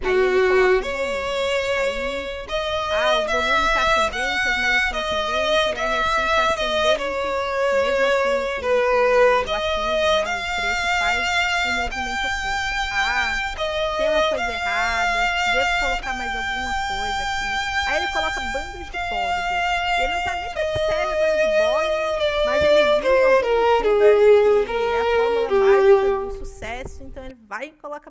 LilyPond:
\new Staff \with { instrumentName = "violin" } { \time 4/4 \tempo 4 = 73 fis'4 cis''2 dis''4 | e''4 fis''4 dis''4 e''4 | dis''8 cis''2 b'4 dis''8~ | dis''8 f''2 g''4.~ |
g''8 dis''4 f''2 g''8~ | g''2. f''4~ | f''4 dis''2 d''4 | c''8 ais'8 gis'4 ais'4 g'4 | }